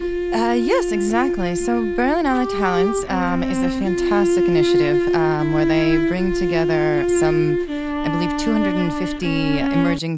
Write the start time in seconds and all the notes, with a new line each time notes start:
0.00 F4
2.29 G4
3.08 C4
3.84 F4
5.38 E4
6.17 F4
7.67 D4
9.22 C#4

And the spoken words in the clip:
Uh, yes, exactly. So Berlinale Talents um, is a fantastic initiative um, where they bring together some, I believe, 250 emerging